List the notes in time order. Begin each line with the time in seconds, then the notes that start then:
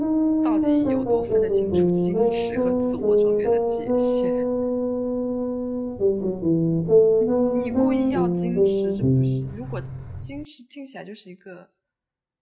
0.00 D#4
0.62 D4
0.85 C4
1.05 A#3
1.29 A3
1.49 G3
1.71 F3
2.14 A#3
2.55 B3
3.01 G#3
3.44 A#3
3.86 B3
5.99 G3
6.22 F#3
6.41 E3
6.88 A3
7.27 B3
7.74 C4
8.14 F3
8.55 G3
9.01 C3